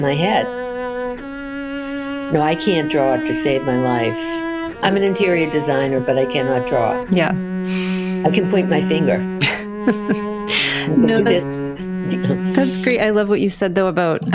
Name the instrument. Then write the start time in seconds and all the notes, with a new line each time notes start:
cello
0.00 B3
1.19 C#4
2.37 D#4
3.53 E4
4.72 A#3
5.88 B3
7.06 F#3
9.42 G#3
10.58 C#3
11.78 F#3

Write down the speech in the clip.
my head. No, I can't draw it to save my life. I'm an interior designer, but I cannot draw. Yeah. I can point my finger. no, that's, that's, great. I love what you said, though, about